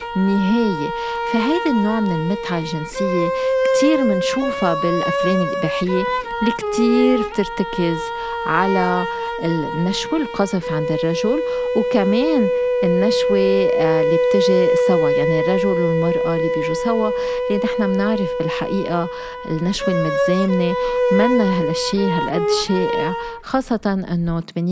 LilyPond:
\new Staff \with { instrumentName = "violin" } { \time 4/4 \tempo 4 = 82 ais'1 | c''2 cis''2 | b'8 ais'8 gis'4 ais'2~ | ais'2~ ais'8 b'4.~ |
b'1~ | b'1~ | b'2. cis''4 | b'2 ais'8 gis'8 ais'4 | }